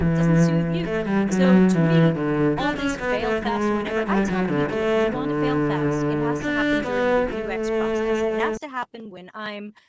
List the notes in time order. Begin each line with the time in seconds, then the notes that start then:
0.00 E3
0.85 A3
1.06 G3
1.31 F#3
1.74 E3
2.15 D3
2.59 D4
2.76 C#4
2.99 B3
3.20 A3
3.43 G#3
3.87 A3
4.06 G3
4.29 F#3
4.49 D3
4.69 A3
5.13 D3
6.42 D4
6.83 B3
7.31 A3